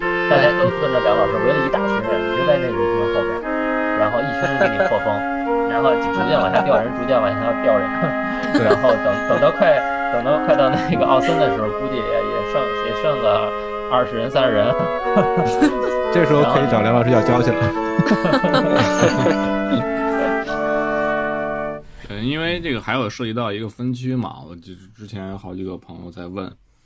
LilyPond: <<
  \new Staff \with { instrumentName = "flute" } { \time 4/4 \tempo 4 = 88 c''1 | cis''4 dis''4 f''2~ | f''4 fis''4 dis''2~ | dis''2 f''4 fis''4 |
f''4 dis''2.~ | dis''4 e''4 fis''4 dis''4 | e''4. d''8 cis''4 d''4 | e''2 d''2 | }
  \new Staff \with { instrumentName = "oboe" } { \time 4/4 a'4 ais'4 a'8 ais'8 c''4 | ais'4 gis'2. | ais'2 gis'2~ | gis'1~ |
gis'8 ais'8 c''2.~ | c''4 cis''2 b'4~ | b'4 a'8 gis'8 a'2 | b'4 a'8 g'8 fis'2 | }
  \new Staff \with { instrumentName = "clarinet" } { \time 4/4 f'4 g'2 f'4~ | f'4 dis'4 cis'2~ | cis'2 c'2~ | c'2 cis'4 dis'4 |
f'8 g'8 gis'2.~ | gis'2 fis'2 | b4 e'2 d'4~ | d'4 cis'4 a2 | }
  \new Staff \with { instrumentName = "bassoon" } { \time 4/4 f4. e8 f8 g8 a8 f8 | ais4 c'4 cis'2 | ais4 fis4 gis2~ | gis2 cis'4 c'4 |
cis'4 gis2.~ | gis4 cis'8 b8 ais4 b8 a8 | gis8 fis8 e4 a4 fis4 | g4 a4 d2 | }
>>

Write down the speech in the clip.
大家都跟着梁老师，围了一大群人，你就在那人群后边，然后一群人给你破风，然后逐渐往下掉人，逐渐往下掉人，然后等等到快等到快到那个奥森的时候，估计也也剩也剩个二十人三十人。这时候可以找梁老师要交去了。对，因为这个还有涉及到一个分区嘛，我就之前好几个朋友在问，